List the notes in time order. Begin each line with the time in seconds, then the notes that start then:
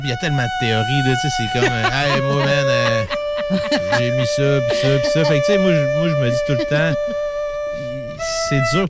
0.00 F#5
2.04 C#5
3.08 D5
8.18 E5